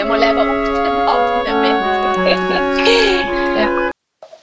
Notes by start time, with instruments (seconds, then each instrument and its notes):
0.00 bassoon C#4, clarinet G#4, oboe C#5, flute E5
0.72 flute F5
1.09 bassoon B3
1.46 bassoon A3, clarinet C#4, flute F#5
1.79 bassoon G#3, clarinet F#4
2.15 bassoon F#3, flute G#5
2.53 bassoon C#4
3.24 bassoon C#3, clarinet F4
3.58 oboe B4